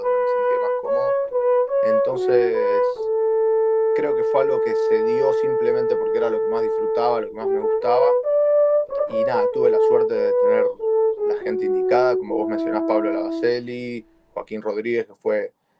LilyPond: \new Staff \with { instrumentName = "horn" } { \time 4/4 \tempo 4 = 142 b'2 cis''4 b'4 | cis''4 fis'4 b'4 a'4~ | a'1~ | a'1~ |
a'4. g'8 a'8 b'4 d''8~ | d''4 cis''16 d''16 cis''8 b'8 a'4. | b'4. a'4 gis'8 fis'4~ | fis'4 e'2. | }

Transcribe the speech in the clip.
donde me sentía más cómodo. Entonces, creo que fue algo que se dio simplemente porque era lo que más disfrutaba, lo que más me gustaba. Y nada, tuve la suerte de tener la gente indicada, como vos mencionás, Pablo Lavacelli, Joaquín Rodríguez, que fue,